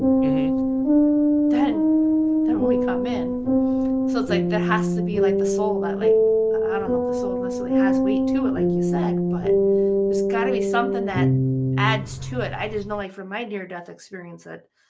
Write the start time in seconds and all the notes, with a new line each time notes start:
0.00 C4
0.84 D4
1.70 D#4
2.59 B3
3.46 C4
4.28 F3
5.14 G3
6.00 A3
6.86 B3
7.69 C4
8.55 F3
9.43 G3
11.15 C3